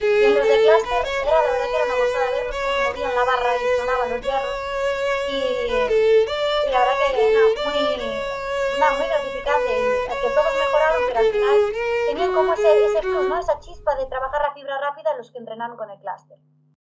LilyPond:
\new Staff \with { instrumentName = "violin" } { \time 4/4 \tempo 4 = 143 gis'4 a'4 b'8 cis''8 b'4~ | b'2 cis''4 b'4~ | b'2 cis''2~ | cis''4. b'8 a'4 d''4 |
cis''4 a'4 d''4 cis''4~ | cis''2~ cis''8 b'4. | cis''2 b'8 a'8 gis'4 | ais'4 fis'4 gis'4 fis'4 | }